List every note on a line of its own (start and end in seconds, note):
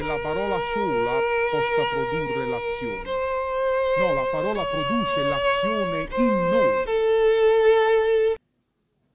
0.00 3.04 A#4
3.05 4.55 C5
4.55 6.07 C#5
6.11 6.86 C5
6.86 8.36 A4